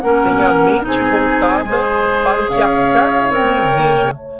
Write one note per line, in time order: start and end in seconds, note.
0.00 0.85 A#3
0.00 0.81 C#4
0.00 0.85 A#4
0.00 0.82 F#5
0.81 1.64 C4
0.81 1.63 D#4
0.81 1.68 G#4
0.87 2.49 G#5
1.64 2.47 G#3
1.64 3.30 G#4
1.64 2.51 C5
2.48 3.30 C#4
2.48 4.11 C#5
2.48 3.31 F5
3.30 3.71 C4
3.30 4.11 A#4
3.30 4.11 G5
3.77 4.11 A#3